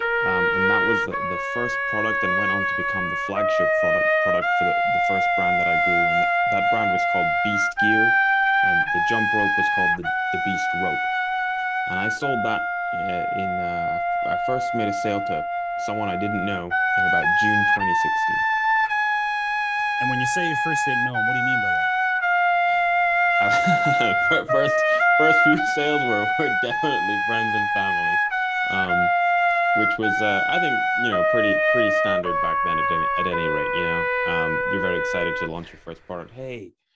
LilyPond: \new Staff \with { instrumentName = "trumpet" } { \time 4/4 \tempo 4 = 54 ais'4 cis''2 dis''4 | f''2. g''4 | gis''4 fis''2 f''4~ | f''2. fis''8 gis''8 |
a''4 gis''2 fis''4 | f''2 dis''8 f''8 fis''4 | gis''4. fis''8 f''4 fis''4 | dis''4 cis''4 b'2 | }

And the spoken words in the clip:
Um, and that was the, the first product and went on to become the flagship product product for the, the first brand that I grew. And that, that brand was called Beast Gear. And the jump rope was called the, the Beast Rope. And I sold that uh, in, uh, I first made a sale to someone I didn't know in about June 2016. And when you say you first didn't know him, what do you mean by that? first first few sales were, were definitely friends and family um, which was uh, i think you know pretty pretty standard back then at any, at any rate you know? Um, you're very excited to launch your first product. Hey